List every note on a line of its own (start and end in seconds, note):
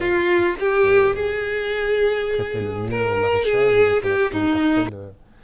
0.00 0.56 F4
0.59 1.15 G4
1.15 2.88 G#4
2.90 3.45 A#4
3.45 4.02 G#4
4.03 4.31 G4
4.32 4.89 D#4